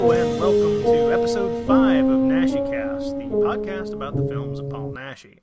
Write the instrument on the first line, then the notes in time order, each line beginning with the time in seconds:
tuba
0.00 A#3
0.40 G#3
0.83 A#3
1.67 C4
2.49 C#4
3.30 G#3
4.14 C#3